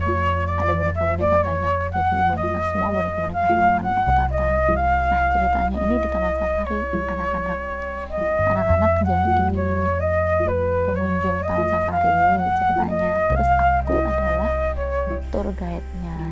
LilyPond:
\new Staff \with { instrumentName = "flute" } { \time 4/4 \tempo 4 = 126 cis''4 d''4 e''8 d''8 cis''4 | fis''4 dis''2 f''4 | fis''4 dis''4 f''2 | dis''2 cis''2~ |
cis''4 dis''4 e''4 fis''4 | cis''4 dis''4 b'4 cis''4 | dis''4 f''4 fis''4 dis''4 | f''4 dis''2 cis''4 | }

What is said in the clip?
ada boneka-boneka banyak jadi boneka semua boneka-boneka hewan aku tata. Nah ceritanya ini di taman safari anak-anak anak-anak jadi pengunjung taman safari ceritanya. Terus aku adalah tour guide-nya